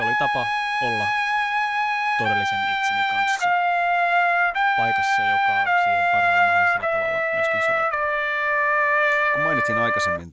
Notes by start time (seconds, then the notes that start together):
0.00 G#5
2.25 G5
3.40 F5
4.54 G5
5.66 F5
6.81 E5
7.91 D5